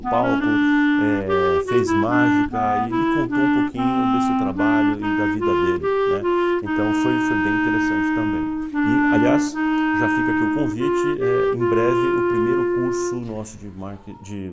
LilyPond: \new Staff \with { instrumentName = "clarinet" } { \time 4/4 \tempo 4 = 145 b8 cis'8 d'2 g'4 | fis'8 e'8 d'4 b4 e'4 | d'4 c'2 d'4 | dis'4 f'4 g'4 f'4 |
dis'1~ | dis'4 d'2 dis'4~ | dis'2 f'4 g'4 | f'1 | }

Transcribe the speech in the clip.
palco, é, fez mágica e, e, contou um pouquinho desse trabalho e da vida dele. Né? Então foi, foi bem interessante também. E, aliás, já fica aqui o convite. É, em breve, o primeiro curso nosso de, de